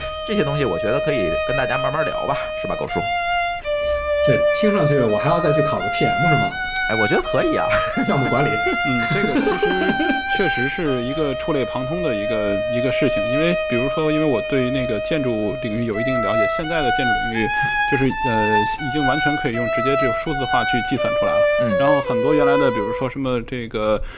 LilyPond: \new Staff \with { instrumentName = "violin" } { \time 4/4 \tempo 4 = 83 dis''1 | f''4 d''2 dis''4 | f''4 fis''4 dis''4 f''4~ | f''4 g''2 dis''4~ |
dis''1~ | dis''2 e''4 fis''4 | gis''4 a''4 fis''4 e''4 | fis''4 d''4 cis''8 b'4. | }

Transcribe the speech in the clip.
这些东西，我觉得可以跟大家慢慢聊吧，是吧，狗叔？这听上去我还要再去考个 PM 是吗？哎，我觉得可以啊。项目管理， 嗯，这个其实确实是一个触类旁通的一个一个事情，因为比如说，因为我对那个建筑领域有一定了解，现在的建筑领域就是呃，已经完全可以用直接这种数字化去计算出来了。嗯然后很多原来的，比如说什么这个